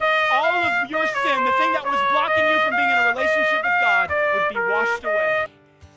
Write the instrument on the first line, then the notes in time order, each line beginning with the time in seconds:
trumpet
0.00 D#5
0.42 F5
0.92 D#5
1.14 C#5
1.36 C5
1.84 C#5
2.26 D#5
2.71 F5
3.17 D#5
3.62 F5
4.08 D5
4.54 A#4
5.04 D#5